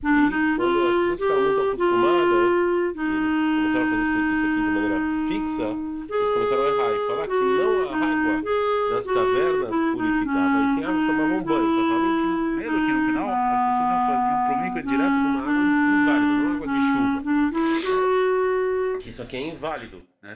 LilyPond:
\new Staff \with { instrumentName = "clarinet" } { \time 4/4 \tempo 4 = 101 d'8 dis'8 f'4 g'4 f'4~ | f'4 dis'2.~ | dis'2~ dis'16 gis'4.~ gis'16~ | gis'16 fis'4 dis'4 gis'4 fis'8.~ |
fis'16 e'8 dis'8 cis'4 dis'4 e'8.~ | e'4~ e'16 dis'4 b4.~ b16~ | b4 cis'4 d'2 | cis'4 d'8 e'8 fis'2 | }